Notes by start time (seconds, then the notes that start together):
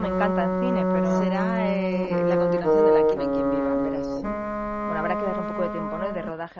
0.00 F#3
2.09 F3
2.62 D#3
3.14 C#3
4.22 G#3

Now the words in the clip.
me encanta en cine, pero... Será eh, la continuación de La Quina en quien viva, verás. Bueno, habrá que darle un poco de tiempo, ¿no? Y de rodaje